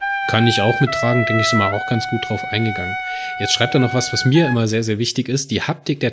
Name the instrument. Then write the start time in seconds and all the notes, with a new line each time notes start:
trumpet
0.00 G5
0.86 E5
1.72 F#5
4.33 G#5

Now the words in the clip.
kann ich auch mittragen, denke ich, sind wir auch ganz gut drauf eingegangen. Jetzt schreibt er noch was, was mir immer sehr, sehr wichtig ist, die Haptik der,